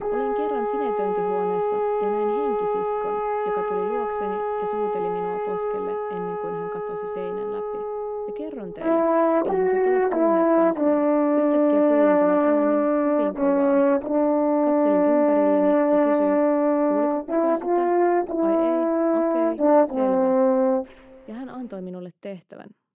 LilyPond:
\new Staff \with { instrumentName = "horn" } { \time 4/4 \tempo 4 = 92 gis'1~ | gis'1~ | gis'1~ | gis'4. e'4 fis'4 e'8~ |
e'8 d'2.~ d'8~ | d'8 cis'4 d'2~ d'8~ | d'2~ d'8 e'8 f'4 | e'2 d'8 c'4. | }